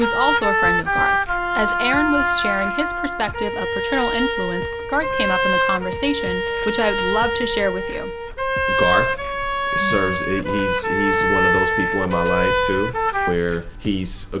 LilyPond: \new Staff \with { instrumentName = "oboe" } { \time 4/4 \tempo 4 = 144 ais'4 a'4 g'4 f'4~ | f'1 | ais'1 | c''2 ais'2~ |
ais'1 | c''2 cis''2~ | cis''4 b'4 a'2~ | a'4 b'2 a'8 g'8 | }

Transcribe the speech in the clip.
is also a friend of Garth's. As Aaron was sharing his perspective of paternal influence, Garth came up in the conversation, which I would love to share with you. Garth serves he's he's one of those people in my life too where he's a